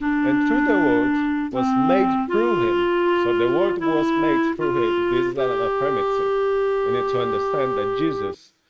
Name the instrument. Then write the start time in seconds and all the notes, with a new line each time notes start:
clarinet
0.00 D4
1.52 C4
2.28 F4
3.78 E4
4.57 F4
5.35 G4